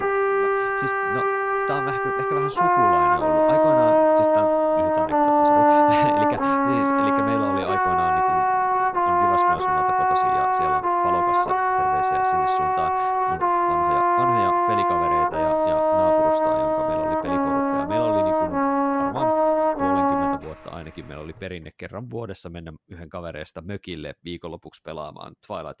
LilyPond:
\new Staff \with { instrumentName = "trombone" } { \time 4/4 \tempo 4 = 94 g'1 | f'4 dis'2. | d'2 cis'2 | fis'2 f'4 fis'4~ |
fis'4 f'4 fis'2~ | fis'4 f'2. | dis'2. cis'4 | dis'4 cis'4 dis'4 cis'4 | }